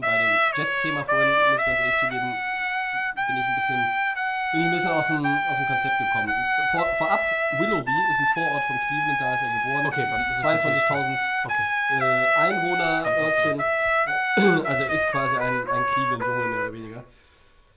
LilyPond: \new Staff \with { instrumentName = "trumpet" } { \time 4/4 \tempo 4 = 115 e''4 cis''4 d''4 e''4 | fis''2 g''2 | fis''2 g''2 | fis''4 e''2 a''4 |
gis''2. fis''4 | e''4 fis''4 gis''4 e''4 | fis''4 dis''4 e''4 fis''4 | e''8 dis''8 cis''8 b'8 cis''4 b'4 | }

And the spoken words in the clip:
Bei dem Jets-Thema vorhin, muss ich ganz ehrlich zugeben, bin ich ein bisschen, bin ich ein bisschen aus, dem, aus dem Konzept gekommen. Vor, vorab, Willoughby ist ein Vorort von Cleveland, da ist er geboren. Okay, dann ist 22.000 okay. äh, Einwohner, Örtchen. Also er ist quasi ein, ein Cleveland-Junge, mehr oder weniger.